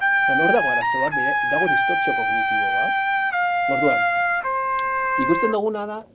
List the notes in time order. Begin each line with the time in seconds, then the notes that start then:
0.00 G5
0.56 G#5
0.81 A#5
1.11 G#5
1.66 G5
3.31 F5
4.43 C5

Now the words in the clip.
Da, nor dago arazo bat, bere, dago distortzio kognitibo bat. Orduan, ikusten duguna da,